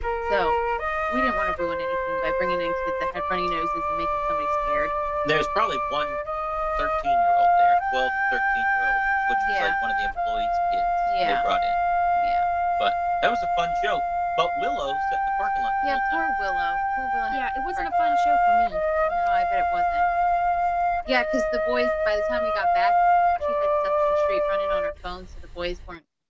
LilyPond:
\new Staff \with { instrumentName = "flute" } { \time 4/4 \tempo 4 = 77 ais'4 dis''4 c''2 | d''1 | dis''4 f''4 g''2~ | g''4 f''2.~ |
f''2. g''4~ | g''2. f''4 | dis''8 f''2~ f''8 dis''4~ | dis''4 f''4 d''2 | }